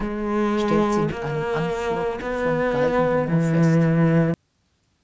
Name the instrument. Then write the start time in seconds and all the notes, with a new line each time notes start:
cello
0.00 G#3
1.11 A#3
2.21 B3
3.27 E3